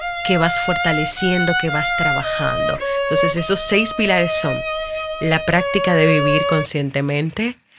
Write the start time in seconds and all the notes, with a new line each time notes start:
0.00 F5
1.16 F#5
1.67 F5
2.21 D#5
2.79 C#5
3.36 D#5
5.56 C#5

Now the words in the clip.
que vas fortaleciendo, que vas trabajando. Entonces esos seis pilares son la práctica de vivir conscientemente,